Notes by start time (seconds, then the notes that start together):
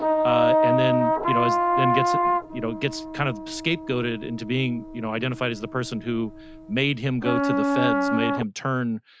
0.00 D#4
1.24 F4
2.42 D#4
7.21 C#4